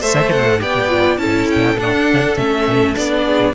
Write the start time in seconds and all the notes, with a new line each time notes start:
0.00 A3 A4 C5 E5
0.31 F#5
0.59 B3 G4 D5 G5
0.88 F4
1.18 C#4 E4 A4 A5
1.50 G5
1.77 D4 F#5
2.36 A3 C#4 E5
2.94 B3 D4 D5
3.25 G#4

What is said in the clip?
second really important thing is to have an authentic base in